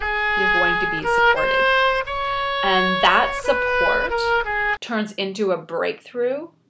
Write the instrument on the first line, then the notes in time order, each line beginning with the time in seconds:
oboe
0.00 G#4
1.03 A#4
1.35 C5
2.06 C#5
3.44 B4
4.09 A#4
4.44 G#4